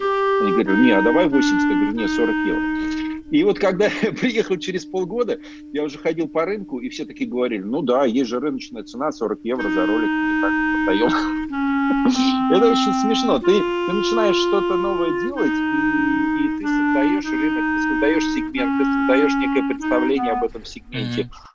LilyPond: \new Staff \with { instrumentName = "clarinet" } { \time 4/4 \tempo 4 = 94 g'4 dis'4 d'4 dis'4~ | dis'4 d'2.~ | d'1~ | d'2. dis'4~ |
dis'2 cis'4 c'4~ | c'4 f'2. | dis'2 d'4 dis'4~ | dis'4 cis'2 dis'8 b8 | }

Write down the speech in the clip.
Они говорят, не, а давай 80. Я говорю, не, 40 евро. И вот когда я приехал через полгода, я уже ходил по рынку, и все такие говорили, ну да, есть же рыночная цена, 40 евро за ролик, мы и так вот продаем. Это очень смешно. Ты, ты начинаешь что-то новое делать, и, и ты создаешь рынок, ты создаешь сегмент, ты создаешь некое представление об этом сегменте. Mm-hmm.